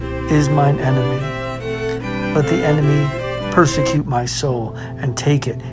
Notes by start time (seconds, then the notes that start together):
0.00 C4 E4 G4 C5
0.78 B3 D4 D5
1.18 C4 E5
1.59 A3 A4 F#5
2.00 G3 D4 B4 G5
2.40 A3 C4 A4 F5
2.59 B3 D4
2.78 C4 E4 G4 E5
3.01 C5
3.12 F4 D5
3.19 G4
3.39 G3 D4 B4
3.59 C4 E4 C5